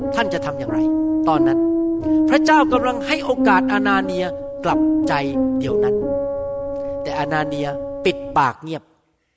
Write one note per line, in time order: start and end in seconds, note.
0.00 0.67 C#4
0.67 1.34 D#4
1.34 2.00 E4
2.01 2.68 D#4
2.70 3.36 C#4
3.36 4.01 C4
4.01 4.68 C#4
4.70 5.02 D#4
5.02 5.32 C#4
5.32 5.66 C4
5.67 6.00 G#3
6.01 8.34 C#4